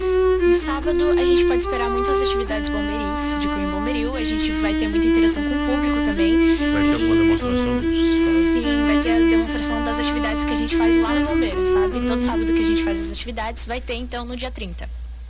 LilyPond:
\new Staff \with { instrumentName = "viola" } { \time 4/4 \tempo 4 = 146 fis'4 f'8 dis'8 f'2 | g'2 d'2~ | d'2 dis'2 | e'4 d'2 e'4 |
d'4 e'4 b4 e'4~ | e'4 d'4 e'4 d'4~ | d'2 e'4 d'8 e'8 | fis'4 b4 e'2 | }